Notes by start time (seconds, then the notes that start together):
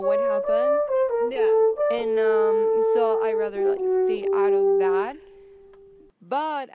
0.00 C#5
0.44 D5
0.88 C5
1.09 A#4
1.35 A4
1.76 D5
1.99 A4
3.55 G4
3.76 F#4
4.21 G4